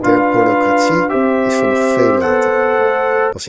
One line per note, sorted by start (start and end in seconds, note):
0.00 1.12 D4
0.00 1.09 F4
0.00 1.11 B4
0.00 1.09 F5
1.09 2.23 C4
1.09 2.20 G4
1.09 3.33 C5
1.09 2.20 E5
2.20 2.78 B3
2.20 3.33 A4
2.20 3.31 F#5
2.78 3.33 A3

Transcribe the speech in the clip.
term pornocratie is van nog veel later. Pas